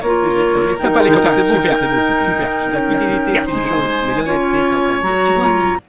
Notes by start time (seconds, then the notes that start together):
0.00 A#3 F4 A#4 C#5
0.77 D#3 D#4 G5
1.94 D#4
2.72 C#4
3.45 G#3 C5 G#5
4.24 C#4 F4 C#5
5.02 F#3 F#4 A#5
5.41 F4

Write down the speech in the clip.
C'est génial. Non, mais c'est Sympa, beau. les C'était beau, c'était beau, c'était Super. La fidélité c'est une beaucoup. chose, mais l'honnêteté c'est encore mieux. je Tu vois, Exactement.